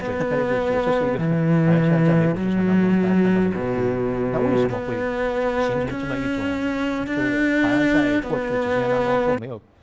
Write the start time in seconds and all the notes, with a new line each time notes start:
0.00 B3
1.18 E3
2.35 F#3
3.54 B2
4.69 B3
5.90 C#4
7.06 D4
8.22 B3